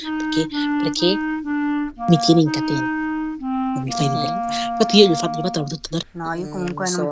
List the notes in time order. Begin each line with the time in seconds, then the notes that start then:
0.00 D#4
0.49 D4
0.95 D#4
1.42 D4
1.96 A#3
2.42 D#4
3.38 C4
3.86 A#3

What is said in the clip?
perché, perché mi tieni in catene. Non mi fai Mhm. ridere. Infatti io gli ho fatto, gli ho fatto la battuta. No, io Mm, comunque non non so.